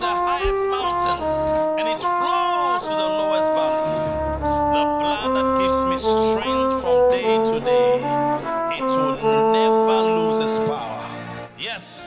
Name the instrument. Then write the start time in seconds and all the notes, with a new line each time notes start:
trombone
0.00 F4
0.39 G4
0.81 F4
1.19 D#4
2.01 F4
2.82 D#4
4.40 D4
5.21 C4
6.00 A3
6.43 C4
6.83 B3
7.20 A3
7.63 B3
8.00 D4
8.41 E4
8.77 C4
9.18 A3